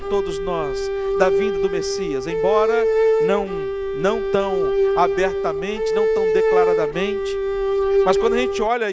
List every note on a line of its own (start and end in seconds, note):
0.00 2.28 G4
2.28 3.44 A4
3.46 5.75 G4
5.75 6.91 A4
6.93 8.66 G4